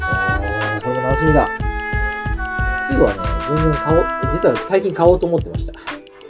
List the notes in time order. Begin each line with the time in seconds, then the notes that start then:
0.00 F#4
0.41 G#4
0.81 A4
1.60 G#4
2.36 F#4
3.16 E4